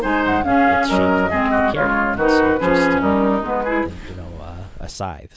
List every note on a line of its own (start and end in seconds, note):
0.00 0.44 G#3
0.00 0.43 D#4
0.00 0.44 C5
0.00 0.24 G#5
0.25 0.44 F#5
0.43 1.29 C#4
0.43 0.87 C#4
0.43 0.88 G#4
0.43 0.86 F5
0.88 1.31 F#3
0.88 1.30 A#4
0.88 1.72 D#5
1.30 1.74 G#3
1.30 1.73 C4
1.30 1.51 G#4
1.51 1.72 F#4
1.72 2.16 C#3
1.72 2.19 G#3
1.72 2.16 F4
1.72 2.15 C#5
2.16 2.59 D#3
2.16 2.59 D#4
2.16 2.59 F#4
2.16 3.01 B4
2.59 3.02 F3
2.59 3.43 C#4
2.59 3.01 G#4
3.01 3.41 G3
3.01 3.64 D#4
3.01 3.44 A#4
3.41 3.84 G#3
3.41 3.64 B3
3.41 3.90 B4
3.64 3.87 E4
3.64 3.85 G#4